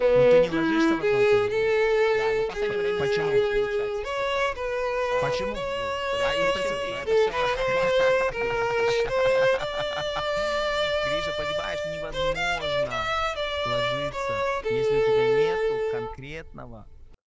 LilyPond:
\new Staff \with { instrumentName = "violin" } { \time 4/4 \tempo 4 = 119 b4 e'4 gis'4 a'4~ | a'4 gis'2. | cis''4 b'2 cis''4~ | cis''2 a'8 b'8 c''4~ |
c''8 ais'4. c''4 d''4~ | d''1 | c''8 f''8 d''8 e''4 d''4. | cis''4 a'2. | }